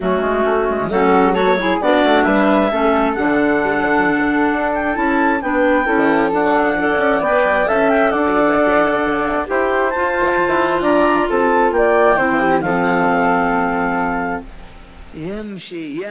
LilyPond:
<<
  \new Staff \with { instrumentName = "clarinet" } { \time 4/4 \tempo 4 = 133 fis'2 a'4 cis''4 | d''4 e''2 fis''4~ | fis''2~ fis''8 g''8 a''4 | g''2 fis''2 |
g''4 a''8 g''8 fis''2~ | fis''4 g''4 a''2 | ais''4 a''4 g''2 | f''1 | }
  \new Staff \with { instrumentName = "flute" } { \time 4/4 cis'2 fis'4 a'8 gis'8 | fis'4 b'4 a'2~ | a'1 | b'4 a'2 d''4~ |
d''4 e''4 d''2~ | d''4 c''2. | d''4 a'4 d''4 c''8 g'8 | a'1 | }
  \new Staff \with { instrumentName = "clarinet" } { \time 4/4 a2 cis'4 fis'8 e'8 | d'2 cis'4 d'4~ | d'2. e'4 | d'4 e'4 d'4 a'4 |
b'4 a'2.~ | a'4 g'4 f'2~ | f'2. e'4 | c'1 | }
  \new Staff \with { instrumentName = "bassoon" } { \time 4/4 fis8 gis8 a8 gis8 fis2 | b8 a8 g4 a4 d4~ | d2 d'4 cis'4 | b4 cis'4 d'4. cis'8 |
b4 cis'4 d'2~ | d'4 e'4 f'4~ f'16 e'8. | d'4 c'4 ais4 c'4 | f1 | }
>>